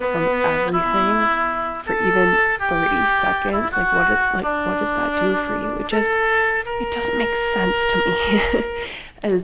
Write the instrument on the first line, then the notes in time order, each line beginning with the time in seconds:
oboe
0.00 B3
0.72 E4
1.86 A4
2.59 G4
3.52 E4
3.71 F#4
4.42 D4
5.90 A4
6.65 A#4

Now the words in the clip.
from everything for even 30 seconds like what like what does that do for you? It just it doesn't make sense to me is